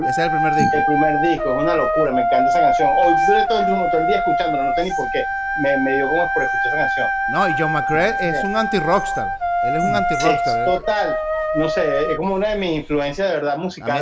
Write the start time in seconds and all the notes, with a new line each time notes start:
0.00 G5
1.37 D#5
2.10 F5
2.78 G5
3.45 F5
4.88 G5
9.39 F5
10.82 D#5